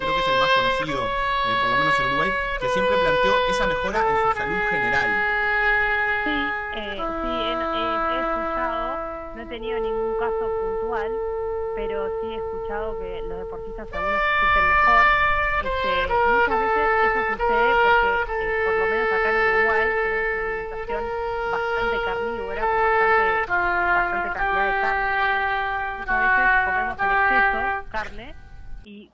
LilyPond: \new Staff \with { instrumentName = "oboe" } { \time 4/4 \tempo 4 = 69 c''4 cis''2 b'4~ | b'8 a'8 gis'2. | e'2. a'4~ | a'1 |
d''2 c''8 ais'8 a'4 | ais'4 a'2. | ais'2 a'4 f'4 | g'2 fis'4 g'4 | }